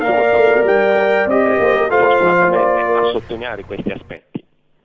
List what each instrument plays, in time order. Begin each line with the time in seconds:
0.00 tuba A#3, trombone A#4, horn D5, trumpet F5
0.35 tuba A3
0.63 tuba G3, trumpet G5
1.26 tuba C4, trombone G4, trumpet D#5
1.59 tuba A#3, horn C5
1.75 horn A#4
1.89 tuba A3, trombone F4, horn C5, trumpet F5
2.20 tuba F3
2.50 tuba A#3, trumpet D5
2.86 horn A#4